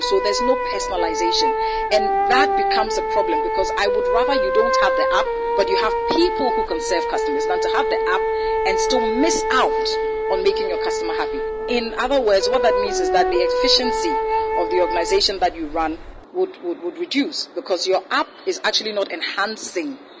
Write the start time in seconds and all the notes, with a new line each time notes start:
0.00 B4
0.95 A4
1.89 G4
2.86 A4
3.83 B4
4.29 C5
5.24 A#4
6.19 A4
6.68 A#4
7.12 A4
12.38 B4
12.85 F#4
13.32 B4
13.81 A4